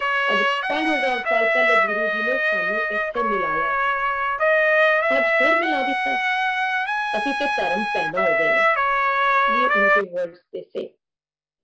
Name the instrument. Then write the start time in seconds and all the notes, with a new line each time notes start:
trumpet
0.00 C#5
0.62 F#5
1.25 E5
1.88 D#5
3.14 C#5
4.39 D#5
5.02 E5
5.62 F#5
6.86 G#5
8.16 E5
8.76 C#5
9.69 D5